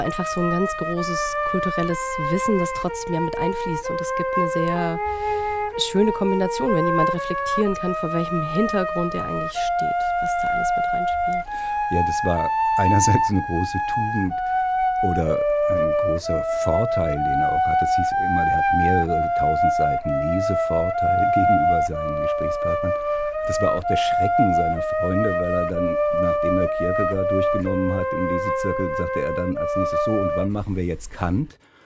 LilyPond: \new Staff \with { instrumentName = "flute" } { \time 4/4 \tempo 4 = 63 dis''4 d''4 c''4 ais'4 | c''4 gis'4 ais'4 c''8 cis''8 | dis''2 f''2 | gis''4 a''4 gis''4 fis''4 |
d''4 e''4 fis''4 g''4 | f''4 e''4 f''4 d''4~ | d''8 dis''8 f''4 dis''4 d''4 | dis''8 d''8 c''2 d''4 | }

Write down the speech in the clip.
einfach so ein ganz großes kulturelles Wissen, das trotzdem ja mit einfließt. Und es gibt eine sehr schöne Kombination, wenn jemand reflektieren kann, vor welchem Hintergrund er eigentlich steht, was da alles mit reinspielt. Ja, das war einerseits eine große Tugend oder ein großer Vorteil, den er auch hat. Es hieß immer, der hat mehrere tausend Seiten Lesevorteil gegenüber seinen Gesprächspartnern. Das war auch der Schrecken seiner Freunde, weil er dann, nachdem er Kierkegaard durchgenommen hat im Lesezirkel, sagte er dann als nächstes so, und wann machen wir jetzt Kant?